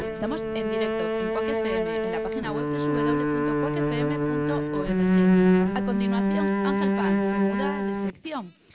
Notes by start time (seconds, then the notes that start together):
0.00 A3
2.43 D3
4.87 F#3
5.66 G3